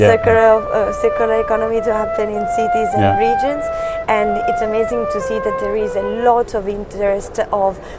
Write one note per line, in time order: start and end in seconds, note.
0.00 0.55 E5
0.55 1.71 D5
1.72 2.30 E5
2.33 2.90 F5
2.90 3.47 G5
3.47 4.05 E5
4.06 4.64 F5
4.64 4.91 E5
4.91 5.19 D5
5.19 5.76 C5
5.78 6.36 B4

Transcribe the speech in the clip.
yeah. circular, uh, circular economy to happen in cities and yeah. regions and it's amazing to see that there is a lot of interest of